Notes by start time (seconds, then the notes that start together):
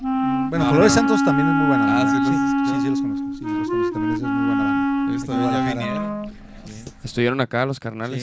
0.00 C4
0.51 C#4
3.40 D#4
3.67 F4
3.91 D#4
4.19 C#4
5.26 C4
5.76 G#3